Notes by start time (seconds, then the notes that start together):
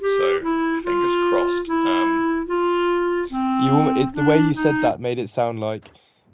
0.00 G4
0.41 E4
0.83 F4
1.65 E4
2.46 F4
3.29 C4
4.13 D4
4.53 D#4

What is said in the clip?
So fingers crossed. Um, You it, the way you said that made it sound like